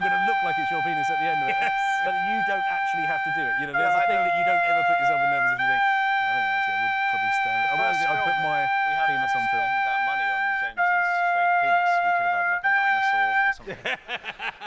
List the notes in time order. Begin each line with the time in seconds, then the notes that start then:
0.00 G5
3.72 F5
5.58 G5
10.76 F5
12.63 G5